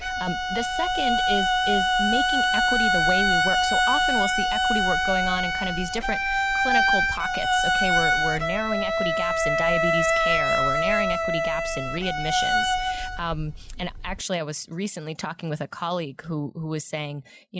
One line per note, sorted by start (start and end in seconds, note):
0.00 6.00 F#5
6.02 7.19 G5
7.19 8.39 F#5
8.40 12.00 E5
12.01 13.21 F#5